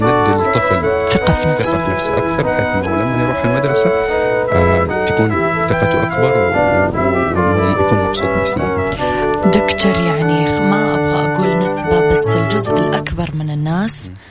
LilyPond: <<
  \new Staff \with { instrumentName = "trumpet" } { \time 4/4 \tempo 4 = 147 d''4 e''4 fis''2 | gis''2 fis''4 gis''4~ | gis''4 fis''2 e''4 | fis''4 e''4 g''4 f''4~ |
f''4 e''4 d''2 | e''4 fis''8 e''8 d''4 e''4~ | e''4 fis''2. | e''8 fis''16 g''16 fis''4 e''4 d''4 | }
  \new Staff \with { instrumentName = "horn" } { \time 4/4 a'4. b'8 cis''4 b'4~ | b'1 | cis''2 b'2 | a'4 g'8 a'8 b'4 c''4 |
d''4 g'4 a'4 b'8 ais'8 | b'4 ais'4 fis'4 b'4 | a'1 | b'4 a'4. g'8 fis'4 | }
  \new Staff \with { instrumentName = "trombone" } { \time 4/4 fis'4 e'2 dis'4 | e'2 dis'4 e'4~ | e'2 dis'4 e'4 | dis'4 e'2. |
d'4 e'8 g'8 f'8 e'8 d'4 | cis'8. b16 cis'4 d'2 | cis'4 d'2.~ | d'2 cis'4 a4 | }
  \new Staff \with { instrumentName = "tuba" } { \time 4/4 d'4 cis'4 a4 b4 | e8 fis8 gis8 e8 b4 e'8 dis'8 | cis'8 b8 a2 gis4 | fis4 e2 a4 |
b4 c'4 f4 g4~ | g4 fis4 b8 a8 g4 | a4 d2. | g4 a4 a,4 d4 | }
>>